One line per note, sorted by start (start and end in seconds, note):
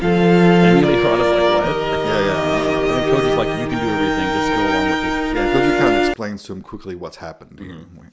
0.00 0.83 F3
0.00 1.64 F4
0.00 0.83 A4
0.00 0.82 F5
0.82 1.63 A#3
0.82 2.89 A#4
0.82 1.64 D5
1.63 4.51 D#3
1.63 3.67 G4
1.63 3.69 D#5
2.89 3.71 G4
3.67 5.32 D#4
3.67 6.14 A#4
3.67 5.34 G5
4.55 5.36 D#4
5.34 6.14 D4
5.34 6.14 F4
5.34 6.14 F5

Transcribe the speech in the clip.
Mm-hmm. And immediately Harada's like, "What?" Yeah, yeah, uh-uh. and then Koji's like, "You can do everything. Just go along with it." yeah. Koji kind of explains to him quickly what's happened you, mm-hmm.